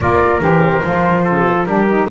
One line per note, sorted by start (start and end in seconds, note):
0.00 0.40 A#3
0.00 0.40 F4
0.00 1.24 A#4
0.00 0.41 D5
0.40 0.82 E3
0.40 0.82 G4
0.40 1.64 C5
0.83 1.65 F3
0.83 1.66 F4
1.24 1.66 A4
1.64 2.07 G3
1.64 1.86 D4
1.64 2.08 G4
1.64 2.06 A#4
1.89 2.08 D#4